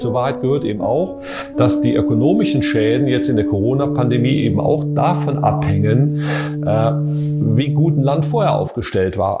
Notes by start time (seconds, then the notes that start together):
0.00 B3
0.79 C#4
1.53 D4
3.76 D3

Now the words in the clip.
Zur Wahrheit gehört eben auch, dass die ökonomischen Schäden jetzt in der Corona-Pandemie eben auch davon abhängen, äh, wie gut ein Land vorher aufgestellt war.